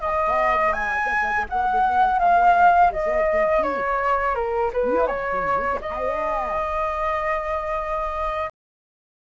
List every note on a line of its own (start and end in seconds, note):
0.00 0.73 D#5
0.73 1.45 G#5
1.49 2.19 F#5
2.19 2.91 F5
2.92 3.62 D#5
3.62 4.35 C#5
4.35 4.71 A#4
4.73 5.06 B4
5.06 5.79 C#5
5.81 8.50 D#5